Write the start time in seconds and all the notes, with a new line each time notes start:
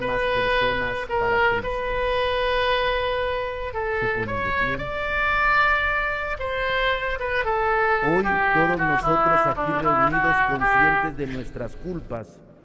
0.00 B4
1.09 A#4
1.63 B4
3.73 A4
4.26 C#5
4.78 D5
6.39 C5
7.19 B4
7.44 A4
8.23 G4
8.78 F#4
9.01 E4
9.56 D4
9.84 E4
10.11 F#4
10.59 G4